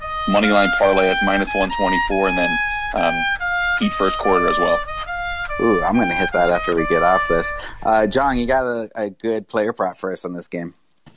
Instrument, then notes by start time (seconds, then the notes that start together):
oboe
0.00 D#5
0.41 F5
0.82 G5
1.46 G#5
1.69 A#5
2.10 G#5
2.97 G5
3.39 F5
3.81 D#5
4.23 D5
4.86 D#5
5.06 F5
5.48 D5
5.93 G5
6.31 F5
6.53 D#5
6.76 D5